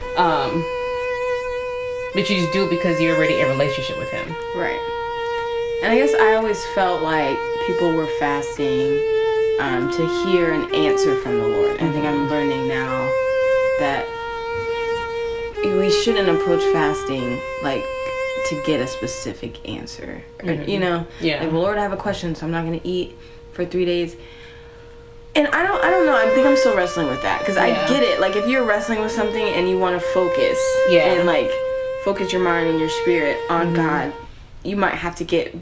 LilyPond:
\new Staff \with { instrumentName = "violin" } { \time 4/4 \tempo 4 = 56 b'2 c''2 | ais'4. a'8 ais'2 | a'4 f'4 g'8 gis'8 ais'4 | c''4 ais'4. gis'8 g'4 |
c''2 ais'2~ | ais'1 | c''4 d''2 ais'4 | c''2 ais'2 | }